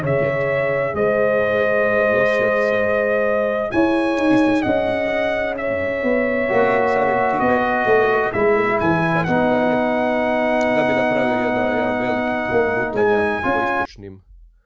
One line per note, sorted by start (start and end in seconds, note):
0.00 0.94 C#3
0.00 6.47 G#4
0.00 0.92 C#5
0.00 0.95 E5
0.94 3.71 G#3
0.94 3.72 C5
0.94 3.71 D#5
3.71 4.16 E4
3.71 4.62 C#5
3.71 4.62 G#5
4.16 4.62 D#4
4.62 6.03 C#4
4.62 5.54 D#5
4.62 5.54 F#5
5.57 7.42 C#5
5.57 7.39 E5
6.03 6.49 B3
6.48 7.41 A#3
6.48 8.33 F#4
7.39 7.85 B3
7.39 13.85 B4
7.39 8.31 D#5
7.85 8.31 A3
8.32 8.80 G#3
8.32 9.27 E4
8.32 8.78 E5
8.80 9.27 E3
8.80 9.24 G#5
9.24 12.50 B3
9.24 13.42 D#4
9.24 12.93 F#5
12.51 12.92 A#3
12.92 13.38 G#3
12.92 13.85 G#5
13.42 13.85 C#4
13.42 13.85 F4